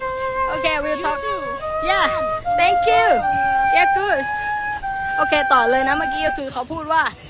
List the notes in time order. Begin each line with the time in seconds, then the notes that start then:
0.00 C5
0.81 C#5
1.60 D#5
2.44 F5
3.21 G5
3.99 G#5
4.81 G5